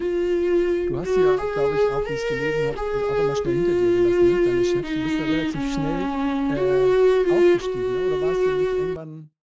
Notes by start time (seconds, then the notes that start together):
0.00 F4
1.04 F#4
1.38 G#4
2.05 A#4
2.76 G#4
3.45 F4
4.83 D#4
5.53 C#4
6.56 F#4
7.24 F4
7.60 F#4